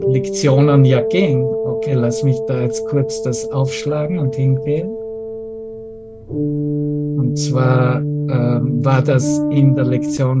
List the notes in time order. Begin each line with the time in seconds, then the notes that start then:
0.00 G3
0.45 A3
6.31 D3
9.20 D4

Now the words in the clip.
Lektionen ja ging, okay, lass mich da jetzt kurz das aufschlagen und hingehen. Und zwar ähm, war das in der Lektion